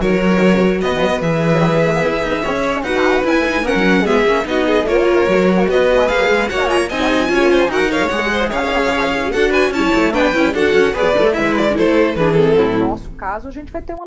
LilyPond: <<
  \new Staff \with { instrumentName = "violin" } { \time 4/4 \tempo 4 = 148 cis''2 dis''4 e''4~ | e''2. fis''4 | gis''4 fis''4 e''4 dis''4 | cis''2 dis''4 f''4 |
fis''8 ais''8 gis''2 fis''8 f''8 | fis''4 f''2 fis''8 gis''8 | a''4 g''4 fis''4 d''4 | e''8 d''8 c''4 b'8 a'4. | }
  \new Staff \with { instrumentName = "violin" } { \time 4/4 ais'2 b'2~ | b'2 cis''4 b'4~ | b'4 ais'4 gis'4 fis'8 gis'8 | ais'2 b'2 |
cis''4 dis''4 cis''8 c''8 ais'8 cis''8~ | cis''8 c''8 cis''2 a'8 b'8 | cis''4 b'4 a'4 b'4 | e'4 a'4 gis'4 e'4 | }
  \new Staff \with { instrumentName = "viola" } { \time 4/4 fis'2. gis'4~ | gis'2. fis'4 | e'8 dis'8 cis'4 b8 cis'8 dis'4 | f'4 fis'2 gis'4 |
fis'8 f'8 dis'4 f'4 fis'8 ais'8 | gis'2. fis'4 | e'4 d'8 e'8 fis'4 gis'8 a'8 | b'4 e'4 d'8 c'4. | }
  \new Staff \with { instrumentName = "cello" } { \time 4/4 fis2 b4 e4~ | e4 e'8 dis'8 cis'4 dis'4 | e'4 ais16 fis8. gis8 ais8 b4 | ais4 fis4 b4 ais8 gis8 |
ais4 c'4 cis'4 dis'4 | gis4 cis'2 d'4 | cis'8 a8 b8 cis'8 d'8 cis'8 b8 a8 | gis4 a4 e4 a,4 | }
>>